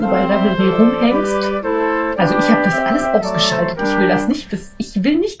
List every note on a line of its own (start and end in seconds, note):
0.00 0.26 A3
0.00 0.55 C4
0.00 1.08 C5
0.00 0.27 F5
0.26 0.53 G3
0.26 0.55 E5
0.55 1.09 F3
0.55 1.09 A4
0.55 1.63 D5
1.09 1.63 G3
1.09 1.61 G4
1.09 1.62 B4
1.61 2.16 A3
1.61 2.15 E4
1.61 2.16 A4
1.61 2.15 C5
2.15 2.70 B3
2.15 2.70 D4
2.15 3.21 G4
2.15 2.69 D5
2.70 3.21 C4
2.70 3.23 E5
3.21 3.74 F#3
3.21 3.74 A3
3.21 3.74 A4
3.21 3.50 D5
3.50 3.75 C5
3.75 4.32 G3
3.75 4.31 D4
3.75 4.30 G4
3.75 4.28 A#4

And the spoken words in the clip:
du bei Revelry rumhängst. Also ich habe das alles ausgeschaltet. Ich will das nicht wissen. Ich will nicht,